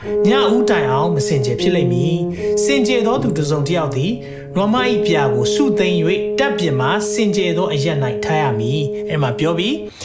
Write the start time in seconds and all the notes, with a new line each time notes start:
0.03 G#3
1.58 F3
2.37 G#3
3.16 C#3
4.76 G#3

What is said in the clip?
ညဦးတိုင်အောင်မစင်ကြယ်ဖြစ်လိမ့်မည်စင်ကြယ်သောသူတစ်စုံတစ်ယောက်သည်နွားမ၏ပြာကိုစုသိမ်း၍တပ်ပြင်မှစင်ကြယ်သောအရက်၌ထားရမည်အဲ့မှာပြောပြီး